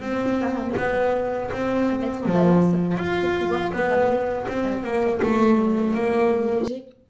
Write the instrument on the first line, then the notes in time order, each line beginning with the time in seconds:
double bass
0.00 C4
0.76 B3
1.52 C4
2.25 F3
2.97 F4
3.72 B3
4.47 C4
4.83 A#3
5.22 A3
5.94 A#3